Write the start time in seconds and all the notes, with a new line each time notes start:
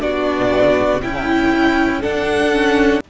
0.00 B3 D4 F#4 D5
1.02 C#4 E4 G5
2.01 D4 A4 F#5
2.51 C#4